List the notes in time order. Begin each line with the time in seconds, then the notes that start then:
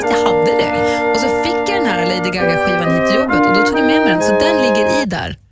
0.00 A#3 D4 A#4 F5
2.36 B3 G4 D5 G5
2.83 C4 C5 D#5
3.27 D4 F4 A#4 F5
3.72 D#4 G5
4.17 G#3 C5 G#5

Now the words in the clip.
att jag hade det. Och så fick jag den här Lady Gaga-skivan hit till jobbet och då tog jag med mig den. Så den ligger i där.